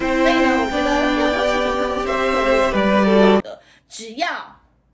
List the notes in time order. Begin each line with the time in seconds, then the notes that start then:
0.00 C4 E4 C5 G5
0.70 B3 D4 D5
1.34 G4
2.04 C4 C5 E5
2.71 G3 B4 D5
3.05 F#4 A4